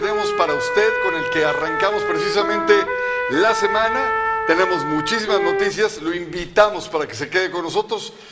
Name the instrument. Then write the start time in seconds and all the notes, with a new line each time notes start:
trumpet
0.00 G#4
0.46 B4
1.65 A4
1.89 G#4
2.39 E4
2.86 B4
3.32 A4
5.27 G4